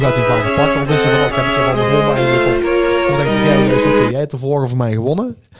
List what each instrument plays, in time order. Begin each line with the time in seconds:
0.00 cello E4, viola G#4, violin B4 E5
0.23 cello D#4
0.42 cello C#4, violin C#5
0.85 cello C4, viola A4, violin D#5 F#5
1.29 cello C#4, viola G#4, violin C#5 E5
1.73 cello G#3, violin C5 D#5
2.15 cello A3, viola F4, violin F5
2.61 cello A#3, violin A#4 C#5
3.24 cello G3, viola D#4, violin D#5
3.67 cello G#3, violin G#4 B4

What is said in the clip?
gaat hij hem vaker pakken? Of is er van, oh, ik heb een keer van hem gewonnen eindelijk? Of, of denk Van Gerwen juist van, oké, jij hebt de vorige voor mij gewonnen?